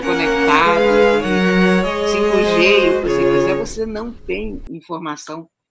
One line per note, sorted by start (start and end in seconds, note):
0.00 0.63 A#3
0.00 0.61 C#4
0.00 0.61 A#4
0.00 0.62 F#5
0.61 1.23 G#3
0.61 1.22 G#4
0.61 1.19 B4
0.61 1.22 F5
1.19 1.83 F#3
1.19 1.83 A#4
1.19 2.40 C#5
1.19 1.83 F#5
1.83 3.04 G#3
1.83 2.73 G#4
1.83 3.04 D#5
2.44 3.04 C5
2.73 3.02 F#4
3.02 3.65 C#3
3.02 3.63 F4
3.02 3.65 G#4
3.02 3.67 C#5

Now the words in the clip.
conectados e 5G e o que você quiser, você não tem informação